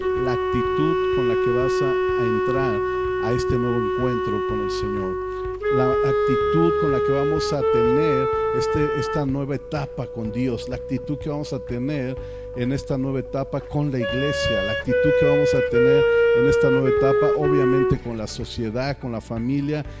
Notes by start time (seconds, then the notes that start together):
0.00 F#4
5.60 G#4
7.58 A4
9.26 B4
13.99 C#5
14.87 B4
15.71 A#4
16.82 G#4
17.39 F#4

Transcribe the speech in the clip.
la actitud con la que vas a, entrar a este nuevo encuentro con el Señor. La actitud con la que vamos a tener este, esta nueva etapa con Dios, la actitud que vamos a tener en esta nueva etapa con la iglesia, la actitud que vamos a tener en esta nueva etapa, obviamente con la sociedad, con la familia